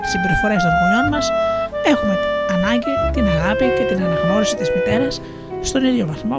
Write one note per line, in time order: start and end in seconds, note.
0.00 0.54 G5
0.54 1.11 F5
1.12 1.69 E5
1.71 2.82 D5
2.82 3.11 E5
3.14 3.40 D5
3.40 3.97 C5
4.00 4.56 D5
4.56 5.14 B4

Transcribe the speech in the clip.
τις συμπεριφορές των γονιών μας, έχουμε ανάγκη την αγάπη και την αναγνώριση της μητέρας στον ίδιο βαθμό